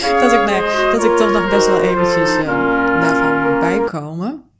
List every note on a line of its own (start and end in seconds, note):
0.00 0.49 C#3
0.00 0.73 G#4
0.00 0.49 C#5
0.00 0.49 F5
0.49 0.99 G#3
0.49 0.97 C5
0.49 0.97 D#5
0.73 0.97 F#4
0.97 1.48 A#3
0.97 1.46 F4
0.97 1.94 A#4
0.97 1.46 C#5
1.46 1.94 D#3
1.46 1.93 F#4
1.46 2.44 C5
1.93 2.43 F3
1.93 2.18 F4
1.93 2.44 A4
2.21 2.44 D#4
2.44 3.42 A#2
2.44 3.88 C#4
2.44 3.88 F4
2.44 3.88 A#4
3.42 3.88 A#3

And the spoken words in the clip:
dat, ik, dat ik toch nog best wel eventjes uh, daarvan moet bijkomen.